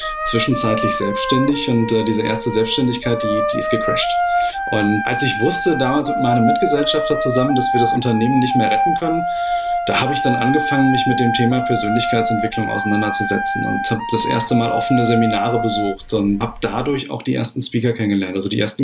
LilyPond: \new Staff \with { instrumentName = "flute" } { \time 4/4 \tempo 4 = 120 dis''4 d''4 c''4 ais'4~ | ais'2 d''4 dis''4 | f''4 g''2. | f''4. dis''4. g''4 |
gis''4 g''4 f''2 | g''2. f''4~ | f''4 g''2. | ais''4 f''2. | }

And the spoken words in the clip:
zwischenzeitlich selbstständig und äh, diese erste Selbstständigkeit, die, die ist gecrashed. Und als ich wusste, damals mit meinem Mitgesellschafter zusammen, dass wir das Unternehmen nicht mehr retten können, da habe ich dann angefangen, mich mit dem Thema Persönlichkeitsentwicklung auseinanderzusetzen und habe das erste Mal offene Seminare besucht und habe dadurch auch die ersten Speaker kennengelernt, also die ersten